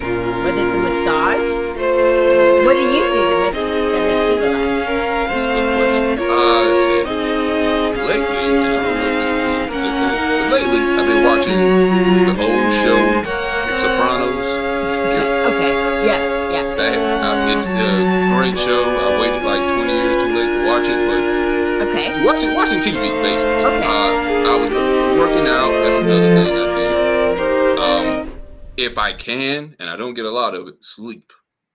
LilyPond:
<<
  \new Staff \with { instrumentName = "violin" } { \time 4/4 \tempo 4 = 68 ais'2 c''4 cis''4 | dis''4 f''2 cis''4 | dis''4 f''2 fis''4 | gis''4 ais''4 gis''4 fis''4 |
f''2. fis''4 | a''4 gis''2.~ | gis''4 g''4 f''2 | dis''2 d''4 c''8 d''16 dis''16 | }
  \new Staff \with { instrumentName = "violin" } { \time 4/4 f'2 c''4. ais'8 | gis'4. ais'8 c''4 ais'4 | gis'2. ais'4 | cis''2 c''4 cis''4~ |
cis''1~ | cis''4 d''4 cis''8 b'8 ais'4~ | ais'2 c''4 ais'8 gis'8 | g'4 c''8 a'8 ais'2 | }
  \new Staff \with { instrumentName = "viola" } { \time 4/4 cis'2 f'2 | dis'4 cis'4 c'4 f'4 | dis'4 cis'4 dis'4 cis'8 dis'8 | f'4 fis'8 f'8 dis'4 ais'4 |
gis'2. cis'4 | fis'2 f'2~ | f'4 dis'2 d'4 | dis'4 f'2 g'8 dis'8 | }
  \new Staff \with { instrumentName = "cello" } { \time 4/4 ais,4 ais4 a4 ais4 | c'4 cis'4 a4 ais4 | c'4 cis'4 c'4 ais4 | cis'4 fis4 gis4 ais8 c'8 |
cis'2. a8 gis8 | fis4 b4 cis'4 d'4~ | d'4 dis'4 a4 ais4 | c'8 ais8 a8 f8 ais8 c'8 dis'8 c'8 | }
>>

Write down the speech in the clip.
Whether it's a massage, Mhm. what do you do to make that makes you relax? It's a good question. Uh, let's see. Lately, and I don't know if this is even a good thing, but lately I've been watching the, the old show Sopranos. Okay, okay, yes, yes. That uh, it's a great show. I waited like 20 years too late to watch it, but Okay, watching watching TV basically. Okay. Uh, I was working out. That's another thing I do. Um, if I can, and I don't get a lot of it, sleep.